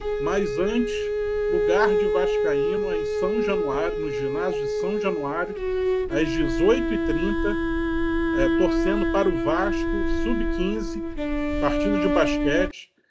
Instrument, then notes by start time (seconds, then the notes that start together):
viola
0.00 G#4
5.56 F#4
6.10 E4
11.16 D4